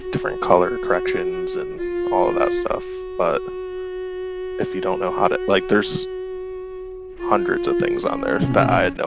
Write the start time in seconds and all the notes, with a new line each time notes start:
0.00 F#4
1.78 F4
2.68 F#4
7.18 F4
8.04 C#4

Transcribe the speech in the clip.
different color corrections and all of that stuff. But if you don't know how to, like, there's hundreds of things on there that I had no